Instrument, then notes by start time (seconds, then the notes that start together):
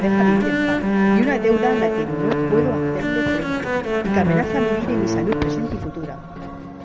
cello
0.00 G3
0.41 D4
0.81 G3
1.24 A3
2.07 D3
3.01 D4
3.42 C#4
3.63 B3
3.84 A3
4.06 G3
4.25 E3
4.42 A3
4.85 A2
5.28 D3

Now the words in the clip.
deja vivir en paz y una deuda a la que no puedo hacerle frente y que amenaza mi vida y mi salud presente y futura.